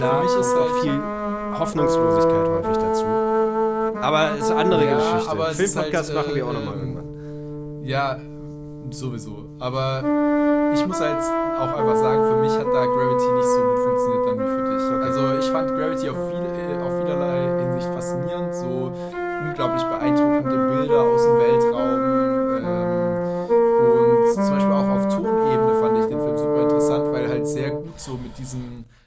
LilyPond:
\new Staff \with { instrumentName = "bassoon" } { \time 4/4 \tempo 4 = 69 b4 gis4 e4 a4~ | a8 gis8 a4 d2~ | d2.~ d8 d'8~ | d'8 e'4 a4 b4.~ |
b8 c'2 f4.~ | f2 f'8 e'8 d'8 c'8 | ais4 c'4 f4 ais4 | g4 a4 d2 | }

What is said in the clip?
da kommt ist auch halt- viel Hoffnungslosigkeit häufig dazu. Aber es ist eine andere Ja, Geschichte. ist Filmpodcast halt, machen wir auch äh, nochmal ähm, irgendwann. Ja, sowieso. Aber ich muss halt auch einfach sagen, für mich hat da Gravity nicht so gut funktioniert dann wie für dich. Okay. Also ich fand Gravity auf, viel, äh, auf vielerlei Hinsicht faszinierend, so unglaublich beeindruckende Bilder aus dem Weltraum. Ähm, und zum Beispiel auch auf Tonebene fand ich den Film super interessant, weil halt sehr gut so mit diesem